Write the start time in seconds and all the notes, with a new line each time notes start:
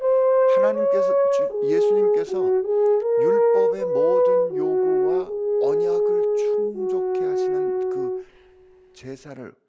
0.00 C5
0.74 C#5
1.50 G#4
2.27 F#4
2.63 G#4
3.01 A#4
3.78 B4
4.49 F#4
5.26 G#4
6.74 F#4